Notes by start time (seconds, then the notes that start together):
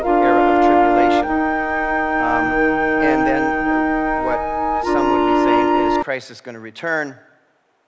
0.00 D4 F4 A#4 F5
1.22 D#4 G5
2.44 D#3
3.65 D#4
4.24 G#5
4.83 D4 F4 A#5